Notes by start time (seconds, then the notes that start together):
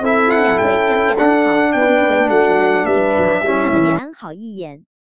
0.00 C4 E4 A4 E5
0.30 F#5
0.57 C#4 G5
1.17 D4 F#5
1.72 B3 B4 G5
2.28 A3 F#4 F#5
2.85 G3 B4 E5
3.18 F#3
3.41 G3 C#4 E4
3.72 E3